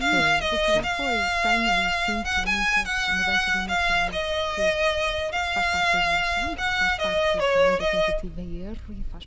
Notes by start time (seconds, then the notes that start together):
0.00 F5
0.41 D#5
0.83 F5
2.24 F#5
2.45 G#5
2.85 F#5
3.68 F5
4.12 D#5
5.32 F5
6.58 F#5
6.98 D#5
7.39 C#5
7.80 D#5